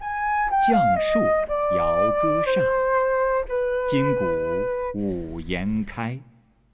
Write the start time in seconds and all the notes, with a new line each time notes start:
0.00 G#5
0.50 G5
0.72 F5
0.96 D#5
1.48 D5
2.45 C5
3.48 B4